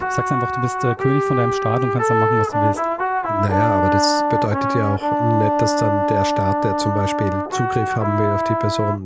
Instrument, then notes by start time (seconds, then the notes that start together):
trombone
0.00 F#4
0.98 G4
1.99 A4
2.51 D4
2.76 E4
2.99 F#4
3.24 E4
3.50 D4
4.51 C#4
5.00 D4
7.51 F#4
8.00 E4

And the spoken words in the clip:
sagst einfach, du bist äh, König von deinem Staat und kannst dann machen, was du willst. Naja, aber das bedeutet ja auch nicht, dass dann der Staat, der zum Beispiel Zugriff haben will auf die Person,